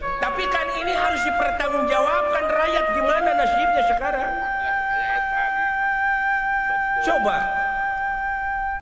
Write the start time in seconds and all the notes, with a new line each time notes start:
0.01 C#5
0.80 F5
1.60 D5
2.40 D#5
3.19 F5
4.01 G5